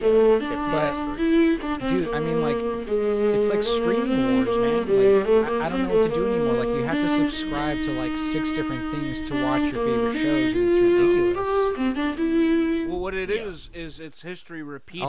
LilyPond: \new Staff \with { instrumentName = "viola" } { \time 4/4 \tempo 4 = 148 a4 d'2 e'4 | d'8 c'8 ais2 gis4~ | gis4 ais4 c'4 ais4 | g4 a8 ais8 c'8 a8 ais4~ |
ais4 d'4 dis'2~ | dis'2. d'4 | ais4 dis'4 f'2 | g'4 c'8 d'8 e'2 | }